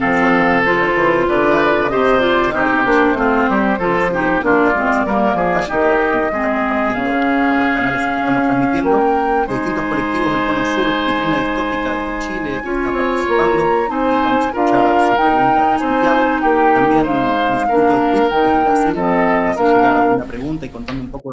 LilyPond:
<<
  \new Staff \with { instrumentName = "flute" } { \time 4/4 \tempo 4 = 95 f''4 c''4 d''4 dis''8 d''8 | c''2. d''4~ | d''4 dis''2 f''4~ | f''2 g''4 gis''4~ |
gis''1~ | gis''4 ais''4 gis''4 f''4 | g''4 gis''4 g''4 f''4~ | f''4 g''4 dis''4 f''4 | }
  \new Staff \with { instrumentName = "oboe" } { \time 4/4 a'2 b'4 c''4 | g'4 f'8 g'8 a'8 g'8 f'4 | ais'8 gis'8 g'4 gis'2~ | gis'2 ais'4 c''4~ |
c''1 | cis''2 c''4 ais'4~ | ais'4 c''4 g'4 c''4 | ais'2 a'4 ais'4 | }
  \new Staff \with { instrumentName = "clarinet" } { \time 4/4 c'4 f'2 g'8 f'8 | dis'8 d'8 c'4 f'8 dis'8 d'8 c'8 | ais4 dis'4 c'4 cis'4~ | cis'2. dis'4~ |
dis'1 | f'2 dis'4 f'4 | dis'1 | d'4 dis'8 d'8 c'4 d'4 | }
  \new Staff \with { instrumentName = "bassoon" } { \time 4/4 f4. e8 d4 c4 | c'8 ais8 a8 g8 f4 ais8 gis8 | g8 f8 dis4 gis4 cis4~ | cis4 cis'4 ais4 gis4~ |
gis1 | cis'8 c'8 ais4 c'4 d'4 | dis'4 c'4 ais4 gis4 | ais4 dis4 f4 ais4 | }
>>